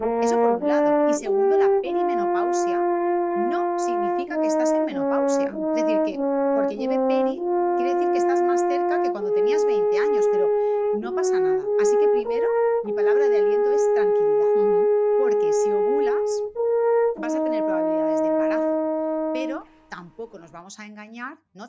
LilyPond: \new Staff \with { instrumentName = "horn" } { \time 4/4 \tempo 4 = 98 ais4 d'4 g'4 f'4~ | f'2. dis'4 | cis'4 dis'4 cis'4 c'4 | f'2. gis'4~ |
gis'2 fis'4 gis'4 | ais'4 gis'2.~ | gis'2. ais'4 | dis'1 | }